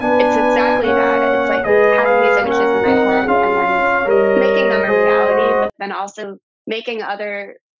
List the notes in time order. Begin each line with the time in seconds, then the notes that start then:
0.00 B3 D4 B4 G#5
0.82 A#3 C#4 C#5 F#5
1.64 G#3 G#4 B4 D#5
2.04 F5
2.41 A#3 C#4 A#4
2.49 F#5
2.83 C4 D#4
3.23 C#4 F4 G#4 F5
3.68 C#5
4.04 G3 A#4 D#5
4.85 G#3 G#4 C5
5.27 F#4